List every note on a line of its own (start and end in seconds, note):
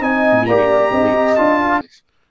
0.00 0.45 C4
0.00 0.45 D#4
0.00 0.47 D#5
0.00 0.46 G#5
0.46 0.91 A#3
0.46 1.37 G4
0.46 0.91 D5
0.46 1.35 A#5
0.91 1.36 C4
0.91 1.59 D#5
1.35 1.81 D4
1.35 1.81 F4
1.35 1.80 A5
1.61 1.81 F5